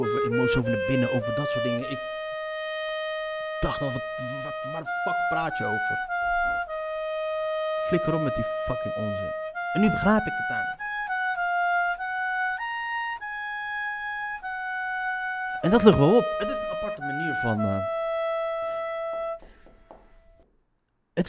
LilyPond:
\new Staff \with { instrumentName = "clarinet" } { \time 4/4 \tempo 4 = 99 gis'8 ais'8 c''4 d''4 dis''4~ | dis''1 | f''4 fis''4 f''4 dis''4~ | dis''2.~ dis''8. f''16~ |
f''8. fis''4 gis''8 fis''8 f''4 fis''16~ | fis''8. ais''4 gis''2 fis''16~ | fis''4.~ fis''16 dis''2~ dis''16 | fis''4 e''2. | }